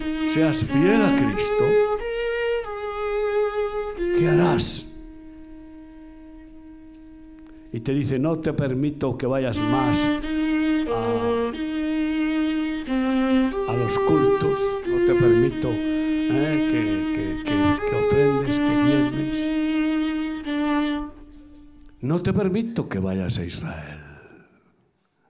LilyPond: \new Staff \with { instrumentName = "viola" } { \time 4/4 \tempo 4 = 91 dis'4 cis'4 gis'4 ais'4 | gis'2 f'4 dis'4~ | dis'1~ | dis'2~ dis'8 d'4 dis'8~ |
dis'8 ais4 dis'2 c'8~ | c'8 g'2 f'4 dis'8~ | dis'2~ dis'8 d'8 gis'4 | d'4 dis'2 d'4 | }